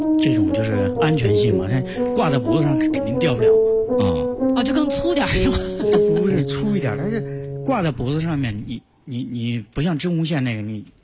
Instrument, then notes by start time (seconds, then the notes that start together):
tuba
0.00 D#4
0.49 C#4
0.71 B3
0.95 A#3
1.22 G#3
1.49 F#3
1.95 B3
2.45 E4
2.65 D#4
2.93 C#4
3.13 B3
3.38 A3
3.88 B3
4.39 C4
4.84 C#4
5.33 F#3
5.81 G#3
6.29 C#3